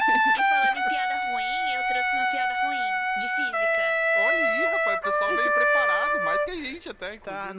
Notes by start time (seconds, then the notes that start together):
0.00 A5
0.37 G5
0.75 F#5
3.52 E5
5.02 D5